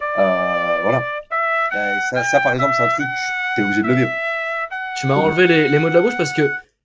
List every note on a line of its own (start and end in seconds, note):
0.00 1.25 D5
1.30 1.70 E5
1.70 2.13 F#5
2.14 2.57 G5
2.58 2.99 E5
2.99 3.83 F#5
3.83 4.69 E5
4.70 6.63 F#5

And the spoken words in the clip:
Euh, voilà. Et ça, ça, par exemple, c'est un truc, t'es obligé de le vivre. Tu m'as enlevé les, mots de la bouche parce que